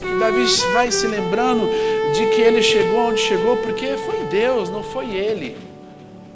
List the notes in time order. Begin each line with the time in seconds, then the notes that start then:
0.02 F#4
0.57 B4
0.89 G4
1.15 A4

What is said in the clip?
Que Davi vai se lembrando de que ele chegou onde chegou, porque foi Deus, não foi ele.